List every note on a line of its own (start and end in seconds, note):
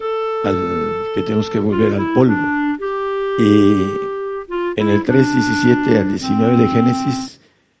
0.00 1.66 A4
1.69 1.95 F4
1.95 2.23 E4
2.25 2.78 D4
2.78 4.46 G4
4.48 4.76 F4
4.76 5.04 E4
5.06 6.18 D4
6.19 7.28 C4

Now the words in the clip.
al que tenemos que volver al polvo. Y en el 3.17 al 19 de Génesis